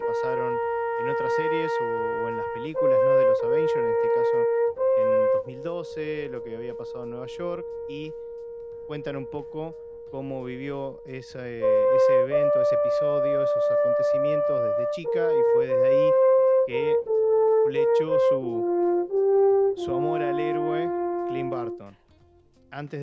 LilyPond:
\new Staff \with { instrumentName = "horn" } { \time 4/4 \tempo 4 = 88 ais'1 | c''4 ais'2 c''4 | ais'1~ | ais'1~ |
ais'4 c''4 d''2~ | d''2 ais'4 c''4~ | c''8 ais'8 a'4 ais'8 c''8 f'4 | g'4 f'2. | }